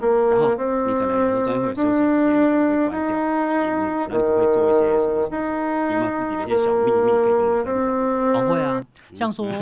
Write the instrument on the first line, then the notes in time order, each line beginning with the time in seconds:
bassoon
0.00 A#3
0.57 C4
1.75 D4
2.91 D#4
4.10 D#3
5.30 D#4
6.49 A#3
7.64 C4